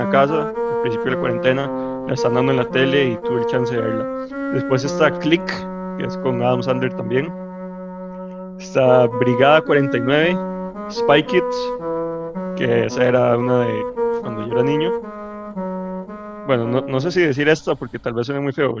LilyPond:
\new Staff \with { instrumentName = "bassoon" } { \time 4/4 \tempo 4 = 112 g8 a8 ais4 f4 c4 | ais4 f4 ais4 c'4 | cis'4 f4 fis2~ | fis1~ |
fis8 ais8 b4 cis'4 fis4 | gis8 ais8 b4 e4 fis4 | b,4 b4 ais8 gis8 ais4 | gis4 fis4 gis4 cis4 | }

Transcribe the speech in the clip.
la casa, al principio de la cuarentena, la están dando en la tele y tuve el chance de verla. Después está Click, que es con Adam Sandler también. Está Brigada 49, Spy Kids, que esa era una de cuando yo era niño. Bueno, no, no sé si decir esta porque tal vez suene muy feo.